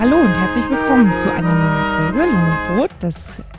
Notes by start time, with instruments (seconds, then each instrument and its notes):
0.00 bassoon G#3, clarinet D#4, oboe G#4, flute C5
0.70 bassoon D#3, oboe G4, flute A#4
1.04 bassoon F3, oboe G#4
1.41 bassoon G3, oboe A#4, flute D#5
2.11 bassoon G#3, oboe G#4, flute C5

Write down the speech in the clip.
Hallo und herzlich willkommen zu einer neuen Folge Lohn und Brot, das